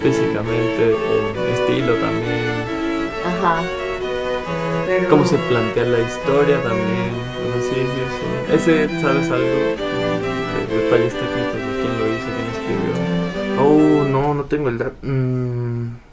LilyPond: <<
  \new Staff \with { instrumentName = "violin" } { \time 4/4 \tempo 4 = 135 a'4 cis''4 a'4 d''4 | e''4 fis''4 e''2 | fis''8 e''8 dis''4 cis''2 | e''4 dis''4 cis''2 |
dis''2. e''4 | g''4 c''4 d''4 e''4 | c''4 d''4 e''2~ | e''4 d''2 e''4 | }
  \new Staff \with { instrumentName = "violin" } { \time 4/4 e'4 a'4 cis''4 b'4 | a'2. cis''4~ | cis''4 b'2 ais'4 | cis''4 b'2 ais'4 |
b'1~ | b'4 a'4 g'2 | a'4 g'2. | a'2 g'2 | }
  \new Staff \with { instrumentName = "viola" } { \time 4/4 cis'4 e'4 g'4 fis'4 | e'4 d'4 e'4 a'8 g'8 | fis'2 gis'4 fis'4~ | fis'2 gis'4 fis'4~ |
fis'2. b4 | e'2 d'4 c'8 d'8 | e'4 d'4 c'2~ | c'2 b4 g4 | }
  \new Staff \with { instrumentName = "cello" } { \time 4/4 a,4 a2 b4 | cis'4 d'4 cis'4 a4 | ais4 b4 e4 fis4 | ais4 b4 e4 fis4 |
b,2 b8 a8 g8 fis8 | e4 a4 b4 c'8 b8 | a4 b4 c'4. b8 | a8 g8 f4 g4 c4 | }
>>